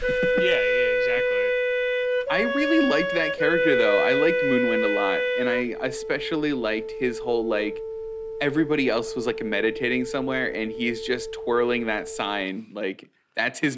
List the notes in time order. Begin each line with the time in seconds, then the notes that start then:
0.02 B4
2.26 C#5
3.38 B4
5.63 A4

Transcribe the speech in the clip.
yeah, yeah, exactly. I really liked that character though. I liked Moonwind a lot, and I especially liked his whole like everybody else was like meditating somewhere, and he's just twirling that sign like that's his